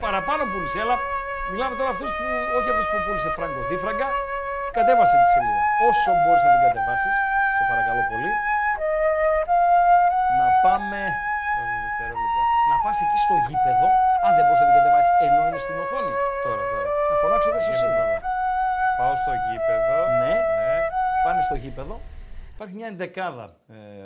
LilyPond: \new Staff \with { instrumentName = "flute" } { \time 4/4 \tempo 4 = 89 cis''2. dis''4~ | dis''4 cis''2 f''4 | gis''4 f''4 g''2 | gis''4 dis''4 f''4 fis''4 |
gis''2 ais''4 gis''4 | fis''4 f''2 cis''4~ | cis''4 d''4 e''4 fis''4~ | fis''4 e''2 fis''4 | }